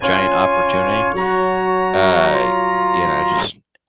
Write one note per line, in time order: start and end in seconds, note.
0.00 1.13 C#4
0.00 1.17 F4
0.00 3.45 C#5
0.00 1.13 G#5
1.13 3.44 F#3
1.13 2.32 F#4
1.13 3.45 A#5
2.32 3.45 F4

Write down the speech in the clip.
giant opportunity. Uh, you know, just